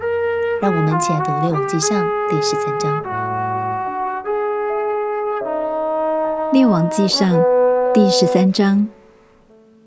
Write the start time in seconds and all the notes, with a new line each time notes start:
0.00 A#4
0.61 G#4
0.91 F4
1.19 F#4
1.53 G4
1.81 G#4
3.04 F#4
4.24 G#4
5.44 D#4
7.12 C#4
7.27 B3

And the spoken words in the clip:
让我们一起来读《列王纪上》第十三章。《列王纪上》第十三章。